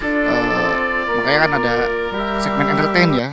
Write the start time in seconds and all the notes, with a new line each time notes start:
0.00 D4 F4 A4 D5
0.53 C4
1.07 A#3 A#4
2.10 G3 G4
2.17 E5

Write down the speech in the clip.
Eh, makanya kan ada segmen entertain ya.